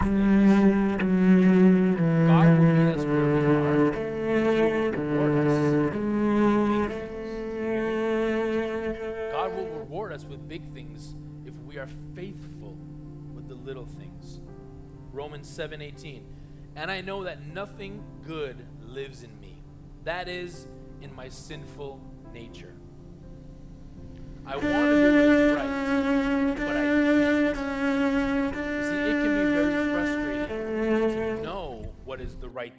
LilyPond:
\new Staff \with { instrumentName = "cello" } { \time 4/4 \tempo 4 = 61 g4 fis4 e4 d4 | a4 d4 gis4 a4~ | a2 d2~ | d1~ |
d1~ | d1~ | d4 d'4 cis'4 d'4 | cis'4 d'2 a4 | }